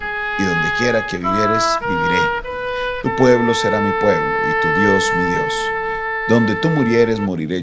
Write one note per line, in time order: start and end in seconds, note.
0.00 1.19 G#4
1.22 1.80 E4
1.80 2.41 A#4
2.44 3.04 B4
3.04 7.28 A4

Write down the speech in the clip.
y donde quiera que vivieres, viviré tu pueblo será mi pueblo y tu Dios mi Dios. Donde tú murieres, moriré